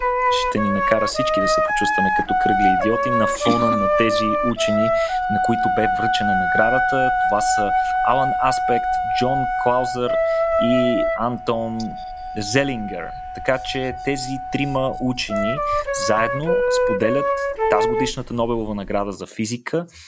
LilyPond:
\new Staff \with { instrumentName = "flute" } { \time 4/4 \tempo 4 = 106 b'4 cis''4 dis''4 gis''4 | fis''4 cis''4 d''2 | e''4 fis''2.~ | fis''1~ |
fis''4.~ fis''16 e''2 fis''16~ | fis''1~ | fis''2. e''8 d''8 | cis''4 b'4 cis''4 a'4 | }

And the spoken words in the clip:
ще ни накара всички да се почувстваме като кръгли идиоти на фона на тези учени, на които бе връчена наградата. Това са Алан Аспект, Джон Клаузър и Антон Зелингър. Така че тези трима учени заедно споделят тази годишната Нобелова награда за физика,